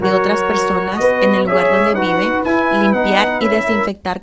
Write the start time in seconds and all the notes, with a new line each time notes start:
0.00 F#3 F#4 A#4 C#5
0.95 B3 B4 D#5
1.46 C#4 G#4 C#5 E5
1.93 D#4 F#4 B4 F#5
2.44 E4 G#5
2.92 B3 D#4 F#5
3.40 C#4 E4 E5
3.67 A#4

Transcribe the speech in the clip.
de otras personas en el lugar donde vive, limpiar y desinfectar